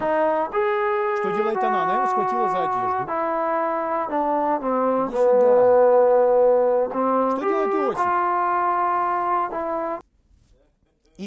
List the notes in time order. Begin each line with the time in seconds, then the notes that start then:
0.00 D#4
0.52 G#4
1.54 F#4
3.07 E4
4.09 D4
4.60 C4
5.10 B3
6.93 C4
7.41 G4
7.97 F4
9.51 E4